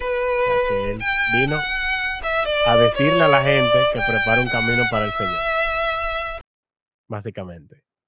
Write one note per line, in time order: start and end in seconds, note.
0.00 0.97 B4
1.00 1.47 G5
1.47 2.21 F#5
2.23 2.45 E5
2.45 2.94 D5
2.95 3.44 C#5
3.44 3.93 D5
3.96 4.45 G5
4.45 4.92 F#5
4.92 6.39 E5